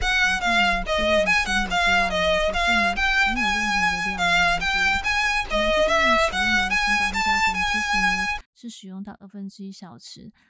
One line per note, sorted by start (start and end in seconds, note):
0.01 0.40 F#5
0.40 0.82 F5
0.86 1.26 D#5
1.26 1.45 G#5
1.45 1.66 F#5
1.70 2.10 F5
2.10 2.52 D#5
2.53 2.95 F5
2.96 3.35 G5
3.35 4.17 G#5
4.17 4.59 F5
4.60 5.02 G5
5.03 5.45 G#5
5.50 5.87 D#5
5.87 6.29 E5
6.32 6.70 F#5
6.70 7.12 G#5
7.13 7.54 A5
7.54 8.38 G#5